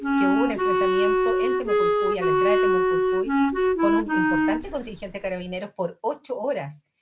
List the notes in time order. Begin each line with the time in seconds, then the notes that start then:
0.00 C#4
0.55 F#4
1.64 G#4
2.18 F#4
3.24 C#4
3.52 F#4
3.75 E4
4.05 D#4